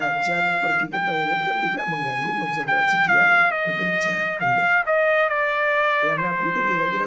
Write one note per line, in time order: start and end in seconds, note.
0.00 0.88 F5
0.91 1.77 G5
1.77 2.66 G#5
2.67 3.08 G5
3.08 3.51 F5
3.51 4.39 D#5
4.40 4.84 F5
4.85 5.29 D#5
5.29 6.17 D5
6.17 7.05 C5